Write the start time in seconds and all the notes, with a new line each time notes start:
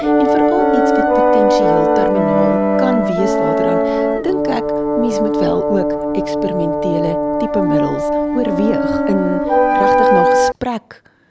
0.00 D4 A4 F#5
0.55 C#4
1.06 B3 B4
1.58 A3
2.11 G3 E5
3.15 A3 C#4 A4
4.22 D3 D4 F#5
7.38 D4
8.42 C#4
9.45 B3 B4 G5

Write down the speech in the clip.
en veral iets wat potensieel terminaal kan wees later aan, dink ek mens moet wel ook eksperimentele tipe middels oorweeg in regtig na gesprek